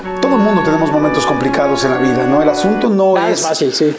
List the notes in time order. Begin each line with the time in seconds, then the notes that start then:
0.00 F#3 F#4 C#5 A5
0.94 B3 D5 G#5
1.44 C#4 F4 C#5
1.90 D4 F#4 F#5
2.42 B4